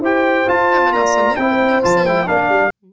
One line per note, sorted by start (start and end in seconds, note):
0.00 0.45 E4
0.00 0.46 G4
0.00 0.90 C5
0.00 0.49 G5
0.46 1.36 F4
0.46 0.92 F4
0.46 0.92 A5
0.92 1.37 A#3
0.92 1.39 D5
0.92 1.36 A#5
1.36 1.82 C4
1.36 1.83 E4
1.36 2.27 C5
1.36 1.81 G5
1.83 2.28 F3
1.83 2.05 F4
1.83 2.06 A5
2.06 2.25 E4
2.06 2.27 G5
2.25 2.49 A#3
2.25 2.70 D4
2.25 2.71 D5
2.25 2.71 F5
2.49 2.71 G3